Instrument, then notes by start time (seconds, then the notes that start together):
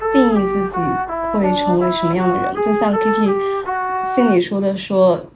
trombone
0.00 A4
0.34 G4
0.73 F#4
1.08 E4
1.42 D4
1.80 E4
2.18 F#4
2.55 G#4
2.92 A4
3.27 G4
3.65 F#4